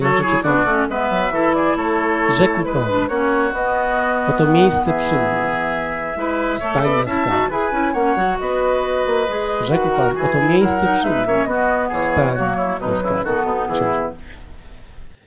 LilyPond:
<<
  \new Staff \with { instrumentName = "flute" } { \time 4/4 \tempo 4 = 136 cis''4 d''4 e''4. d''8 | cis''2 b'4 cis''4 | dis''2 fis''4 e''4~ | e''1 |
a''4 gis''4 fis''4 dis''4~ | dis''2 fis''4 gis''4 | fis''4 e''4 dis''4 cis''4~ | cis''4 b'4 a'4 gis'4 | }
  \new Staff \with { instrumentName = "oboe" } { \time 4/4 a'8 gis'8 fis'4 b'4 a'8 gis'8 | a'2 b'4 fis'4~ | fis'2. gis'4~ | gis'2 b'4 cis''8 d''8 |
e''4 b'4 cis''4 b'4~ | b'2~ b'8 ais'8 gis'4 | ais'4 b'8 cis''8 fis'4 gis'4 | fis'8 e'8 dis'8 e'8 fis'8 dis'8 e'4 | }
  \new Staff \with { instrumentName = "clarinet" } { \time 4/4 fis'8 e'8 d'8 cis'8 b4 e'4~ | e'2~ e'8 d'8 cis'4 | b1~ | b2 e'4 a'4 |
e'8 fis'8 gis'8 e'8 cis'8 fis'4.~ | fis'4 gis'4 fis'4. e'8~ | e'8 dis'4 cis'8 b2 | ais4 fis4 b2 | }
  \new Staff \with { instrumentName = "bassoon" } { \time 4/4 fis4 b8 a8 gis8 fis8 e4 | a2 gis4 ais4 | b2 dis4 e4~ | e2 gis4 a8 b8 |
cis'8 dis'8 e'8 cis'8 ais8 fis8 b4~ | b8 ais8 gis4 dis4 e4 | fis4 gis8 ais8 b4 e4 | fis4 b,8 cis8 dis8 b,8 e4 | }
>>